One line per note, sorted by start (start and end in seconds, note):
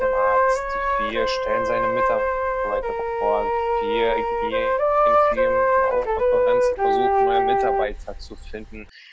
0.00 0.55 C5
0.55 1.11 C#5
1.14 2.82 C5
2.82 4.50 A#4
4.51 4.78 C5
4.78 5.34 D5
5.36 5.90 C5
5.90 6.04 B4
6.05 6.18 A4
6.18 6.74 B4
6.77 7.89 G4